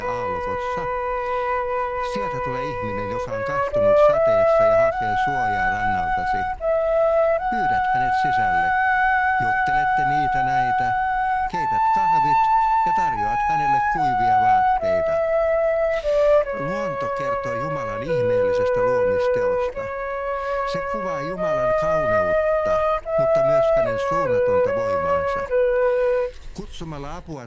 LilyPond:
\new Staff \with { instrumentName = "flute" } { \time 4/4 \tempo 4 = 73 b'1 | cis''8 d''8 e''4 fis''2 | e''4 fis''2.~ | fis''2 a''2 |
gis''4 fis''4 e''4. d''8 | cis''2 b'2 | cis''2 dis''2 | e''4 cis''8 b'8 cis''4 b'4 | }